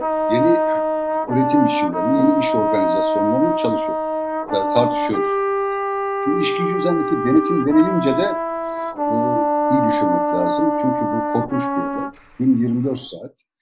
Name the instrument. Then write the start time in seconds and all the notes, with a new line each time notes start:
trombone
0.00 D#4
1.29 D4
1.92 D#4
4.49 D4
5.12 G4
7.70 E4
8.95 D4
11.49 C#4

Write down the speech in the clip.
yeni üretim biçimlerini, yeni iş organizasyonlarını çalışıyoruz, e, tartışıyoruz. Şimdi iş gücü üzerindeki denetim denilince de e, iyi düşünmek lazım. Çünkü bu korkunç bir olay. Gün 24 saat.